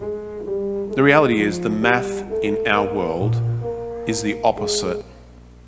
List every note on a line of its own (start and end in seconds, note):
0.00 0.45 G#3
0.45 0.89 G3
0.89 1.34 G#3
1.36 1.80 F3
1.80 2.26 G3
2.29 2.72 A3
2.72 3.17 A#3
3.19 3.61 A#2
3.61 4.52 A#3
4.56 5.01 G#3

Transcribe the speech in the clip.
The reality is, the math in our world is the opposite